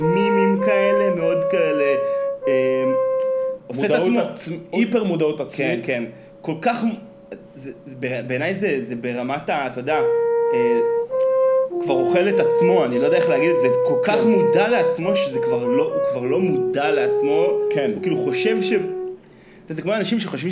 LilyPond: \new Staff \with { instrumentName = "horn" } { \time 4/4 \tempo 4 = 100 ais'4 c''4 cis''2 | c''2 cis''2~ | cis''1~ | cis''1~ |
cis''8 ais'2 c''4 f'8~ | f'8 ais'4 b'2 ais'8~ | ais'8 b'8 cis''8 ais'8 b'8 cis''8 fis'4 | gis'2 fis'2 | }